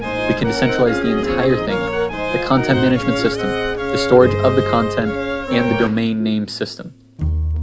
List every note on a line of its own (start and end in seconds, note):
0.00 0.40 G#3
0.00 0.43 D#4
0.00 0.44 C5
0.00 0.42 G#5
0.40 0.61 A#3
0.40 0.64 C#4
0.40 0.86 A#4
0.40 0.85 F#5
0.64 0.84 C4
0.64 0.84 D#4
0.84 1.24 C#4
0.84 1.04 F4
0.84 1.69 G#4
0.84 1.04 F5
1.04 1.25 F#4
1.04 1.25 D#5
1.24 1.65 C4
1.24 1.48 F4
1.24 1.47 C#5
1.48 1.70 D#4
1.48 1.69 D#5
1.66 2.08 A#3
1.66 1.90 C#4
1.66 2.11 C#5
1.66 1.90 F5
1.90 2.10 A#4
1.90 2.08 F#5
2.08 2.52 G#3
2.08 2.29 D#4
2.08 2.53 C5
2.08 2.50 G#5
2.29 2.50 F4
2.51 2.94 D#4
2.51 2.95 F#4
2.51 2.73 A#4
2.51 2.93 F#5
2.73 2.92 C5
2.92 3.37 C#4
2.92 5.47 G#4
2.92 3.34 C#5
2.92 3.36 F5
3.34 3.76 C4
3.34 3.76 D#5
3.34 3.77 F#5
3.76 4.17 C#4
3.76 4.18 C#5
3.76 4.19 F5
4.20 5.05 G#3
4.20 5.04 C5
4.20 5.03 D#5
5.03 5.45 C#4
5.03 5.87 C#5
5.03 5.45 F5
5.45 5.66 C4
5.45 5.87 A#4
5.45 5.87 G5
5.71 5.87 A#3